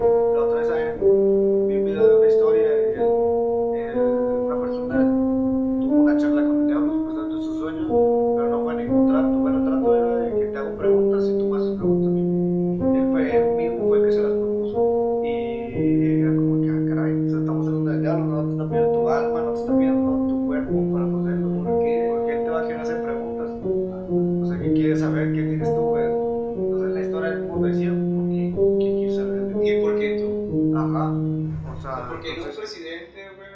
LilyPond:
\new Staff \with { instrumentName = "tuba" } { \time 4/4 \tempo 4 = 61 ais4 g4 a4 ais4 | b4 c'4 d'4 dis'4 | ais4 c'4 ais8 gis8 g4 | f4 c'8 ais8 gis4 ais4 |
dis2. ais4 | c'4 f4 ais2 | fis8 f8 dis4 ais4 fis4 | f4 g4 gis4 dis4 | }